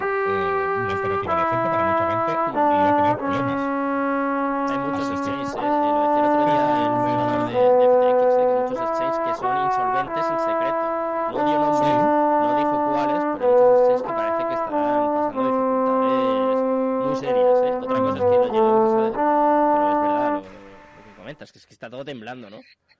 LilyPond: \new Staff \with { instrumentName = "trombone" } { \time 4/4 \tempo 4 = 94 g'2 e'2 | d'4 cis'2.~ | cis'8. d'2. b16~ | b4.~ b16 e'4 fis'4 e'16~ |
e'4.~ e'16 d'2~ d'16~ | d'4 b4 e'4 d'4 | c'2. b4 | c'8 b8 a4 d'2 | }